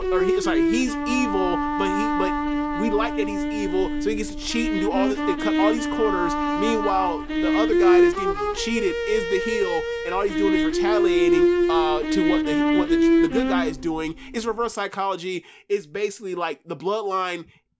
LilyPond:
\new Staff \with { instrumentName = "viola" } { \time 4/4 \tempo 4 = 140 fis'4 e'4 d'2~ | d'1~ | d'2~ d'8 dis'4 c'8 | d'8 dis'4 d'2~ d'8~ |
d'4 dis'4 f'4 g'8 gis'8 | ais'1 | dis'4 f'2. | dis'4 d'4 e'4 c'4 | }